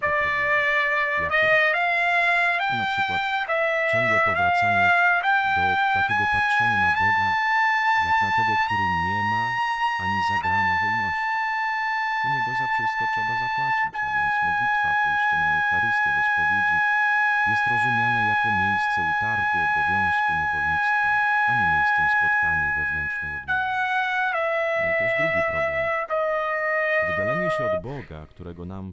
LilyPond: \new Staff \with { instrumentName = "trumpet" } { \time 4/4 \tempo 4 = 69 d''4. dis''8 f''4 g''4 | e''4 f''4 g''4 gis''4 | a''2 ais''2 | a''1 |
gis''1~ | gis''1~ | gis''2. fis''4 | e''2 dis''2 | }